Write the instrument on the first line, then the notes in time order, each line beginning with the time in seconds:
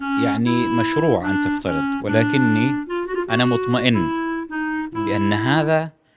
clarinet
0.00 C#4
0.43 E4
1.20 D4
1.62 C#4
2.05 D4
2.86 F4
3.06 F#4
3.14 F4
3.26 F#4
3.90 E4
4.47 D#4
4.92 E4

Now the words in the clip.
يعني مشروع أن تفترض ولكني أنا مطمئن بأن هذا